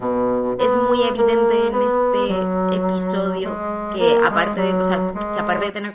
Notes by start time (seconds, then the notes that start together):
0.00 B2
0.58 B3
1.17 A#3
1.71 B3
2.28 F#3
3.43 G#3
3.98 A#3
4.30 G#3
4.56 F#3
5.14 G#3